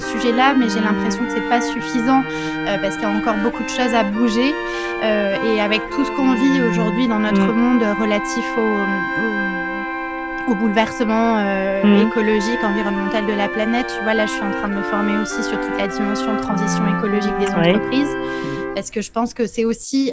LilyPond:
<<
  \new Staff \with { instrumentName = "oboe" } { \time 4/4 \tempo 4 = 102 dis''2 f''4 g''4~ | g''2 a''4 ais''4 | g''2 a''2 | g''1~ |
g''1 | a''2. g''4~ | g''4 f''2 e''4 | d''2 c''2 | }
  \new Staff \with { instrumentName = "trumpet" } { \time 4/4 g'8 gis'8 ais'2.~ | ais'2 c''4 d''4~ | d''4 c''2.~ | c''1~ |
c''1~ | c''2 d''2 | c''8 ais'8 a'4 g'2 | a'4 g'2. | }
  \new Staff \with { instrumentName = "clarinet" } { \time 4/4 dis'2 d'4 dis'4~ | dis'2. f'4~ | f'4 e'4 f'2 | e'1~ |
e'1 | f'1 | e'4 f'4 d'4 c'4~ | c'4 b4 e'2 | }
  \new Staff \with { instrumentName = "cello" } { \time 4/4 c'4 g4 ais4 dis4~ | dis4 dis'8 d'8 c'4 ais4~ | ais4 c'8 ais8 a8 g8 f4 | c'1~ |
c'1 | f'4 e'4 d'8 c'8 ais4 | c'4 d'4 b4 c'4 | f4 g4 c2 | }
>>